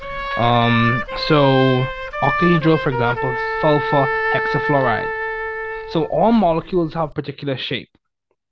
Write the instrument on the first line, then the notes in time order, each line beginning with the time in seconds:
oboe
0.00 C#5
0.52 D5
1.07 C5
2.12 D5
2.61 C5
2.90 A#4
3.15 A4